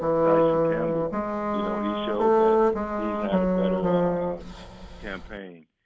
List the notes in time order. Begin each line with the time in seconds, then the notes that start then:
0.00 E3
1.11 G#3
2.18 A3
2.74 G#3
3.31 F#3
3.81 F3